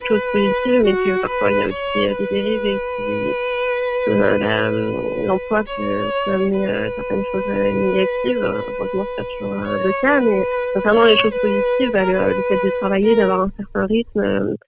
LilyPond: \new Staff \with { instrumentName = "violin" } { \time 4/4 \tempo 4 = 143 b'2 fis'4 b'4 | cis''4 b'2.~ | b'1~ | b'4. cis''2 b'8~ |
b'1~ | b'2. cis''4 | b'2 cis''4 b'4~ | b'8 ais'8 b'2 ais'4 | }